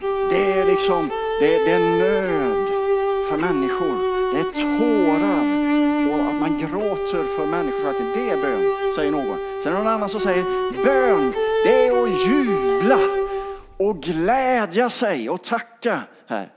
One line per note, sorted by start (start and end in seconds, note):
0.00 1.09 G4
1.09 2.22 A4
2.26 3.39 G4
3.41 4.53 F#4
4.53 6.79 D4
6.80 10.16 G4
10.16 10.72 F#4
10.75 11.32 G4
11.34 11.90 A4
11.91 12.45 F#4
12.45 13.58 G4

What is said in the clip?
det är liksom, det, det är nöd för människor. Det är tårar och att man gråter för människor. Det är bön, säger någon. Sen är det någon annan som säger bön, det är att jubla och glädja sig och tacka här.